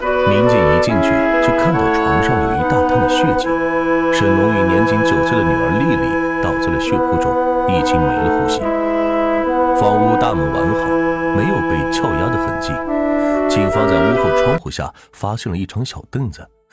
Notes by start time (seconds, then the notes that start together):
0.00 B3 F#4 B4 D5
0.44 A4
0.86 C#4 E4 G#4 E5
1.29 B3
1.71 A3 C#5 F#5
2.57 B3 D#4 B4
3.41 E3 E4 G#5
6.84 B3 F#5
7.71 D#4
8.15 A3
8.59 G#3 E4 E5
9.43 B3 F#5
9.86 D#4
10.28 E3 E4 G#5
12.00 E4
12.86 D4 E5
13.29 F#4
13.71 C#4 G4 A#4
14.15 B3 B4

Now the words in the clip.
民警一进去就看到床上有一大滩的血迹，沈龙云年仅九岁的女儿丽丽倒在了血泊中，已经没了呼吸。房屋大门完好，没有被撬压的痕迹。警方在屋后窗户下发现了一张小凳子，